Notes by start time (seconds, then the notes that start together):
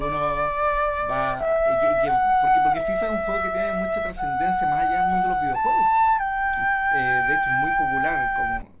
0.00 D5
1.38 E5
2.06 F#5
2.74 E5
4.16 F#5
5.53 A5
6.18 G5